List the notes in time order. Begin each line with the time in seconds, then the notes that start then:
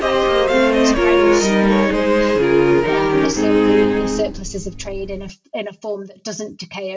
0.00 C4 G4 C5 D#5
0.26 A#3
0.48 A3 C4 F5
0.72 D#5
0.93 A#3 F4 A#4 C#5
1.19 G#3
1.40 G3 D#4 D#5
1.69 C#5
1.88 G#3 G#4 C5
2.35 C#3 F4 A#4
2.83 D#3 D#4 G4
3.11 C#4
3.34 G#2 C4 D#4 G#4